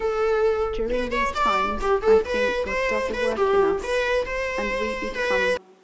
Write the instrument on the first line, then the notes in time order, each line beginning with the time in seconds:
viola
0.00 A4
0.92 B4
1.11 C#5
1.34 D5
1.80 G4
2.02 A4
2.24 B4
2.66 C5
3.13 B4
3.36 G4
3.83 B4
4.25 C5
5.14 B4